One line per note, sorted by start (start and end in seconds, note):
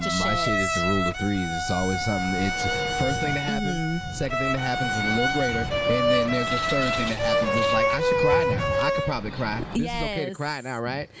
0.00 1.14 E5
1.14 4.28 F#5
4.30 4.56 E5
4.56 5.70 F#5
5.70 6.27 D5
6.27 7.13 E5
7.18 7.44 D5
7.44 7.98 C#5
7.98 8.55 B4
8.58 9.15 C#5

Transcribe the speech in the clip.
to my shit. My shit is the rule of threes. It's always something. It's first thing that happens, Mm-hmm. second thing that happens is a little greater, and then there's a third thing that happens. It's like I should cry now. I could probably cry. This is okay to cry now, right?